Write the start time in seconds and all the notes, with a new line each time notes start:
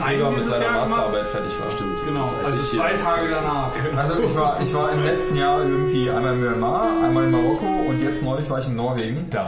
0.00 G#4
4.57 F#4
6.83 E4
7.60 D#4